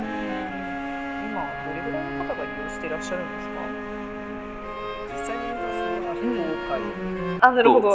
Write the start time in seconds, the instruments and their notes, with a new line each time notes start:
0.00 cello C4, viola D#4, oboe G#4, flute G#5
0.26 flute F#5
0.49 cello C#4, viola C#4, flute F5
1.40 cello C#3
2.31 cello G#3, viola C4, flute D#5
4.62 viola G#4, oboe C5
5.07 cello C#4, oboe C#5, flute F5
5.55 cello A3, viola F4, oboe C5
6.02 cello A#3, oboe A#4, flute C#5
6.72 cello G#3
6.94 cello F#3, viola F#4
7.15 cello F3, oboe C5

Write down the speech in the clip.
ん今どれぐらいの方が利用していらっしゃるんですか？えー実際のユーザー数は非公開あなるほど。